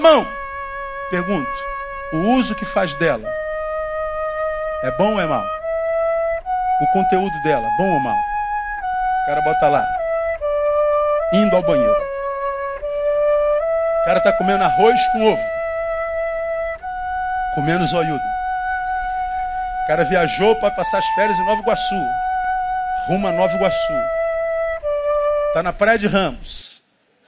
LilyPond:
\new Staff \with { instrumentName = "flute" } { \time 4/4 \tempo 4 = 75 cis''1 | dis''2. e''4 | fis''4 gis''2 fis''4~ | fis''8 e''8 d''4 e''8 d''8 cis''4 |
d''4 e''4 fis''4 e''4~ | e''4 fis''2.~ | fis''2 a''4 fis''4~ | fis''4 e''2 d''4 | }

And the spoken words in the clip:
mão, Pergunto, o uso que faz dela é bom ou é mal? O conteúdo dela, bom ou mal? O cara bota lá, indo ao banheiro. O cara está comendo arroz com ovo. Comendo zoiudo. O cara viajou para passar as férias em Nova Iguaçu. Rumo a Nova Iguaçu. Está na Praia de Ramos.